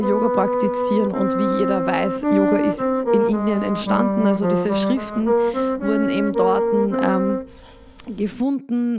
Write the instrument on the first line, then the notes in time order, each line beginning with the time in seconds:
bassoon
0.00 B3
1.12 C4
2.21 D4
2.77 C4
3.05 A#3
3.30 G#3
3.85 G3
4.41 F3
4.67 G3
4.94 G#3
5.25 A#3
5.52 C4
5.78 C#4
6.33 A#3
6.90 C4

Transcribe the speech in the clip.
Yoga praktizieren und wie jeder weiß, Yoga ist in Indien entstanden. Also diese Schriften wurden eben dort ähm, gefunden